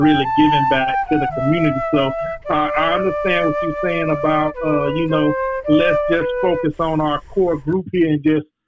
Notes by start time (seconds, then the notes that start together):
0.00 G5
0.23 A5
0.78 G5
1.06 F#5
1.30 E5
2.44 D5
4.54 B4
5.09 C5
5.63 D5
6.18 B4